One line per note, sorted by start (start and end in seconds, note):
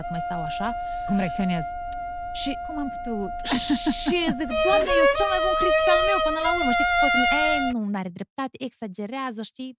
0.00 4.50 F5
4.50 4.82 D#5
4.86 5.14 C#5
5.14 6.43 D#5
6.43 7.72 F5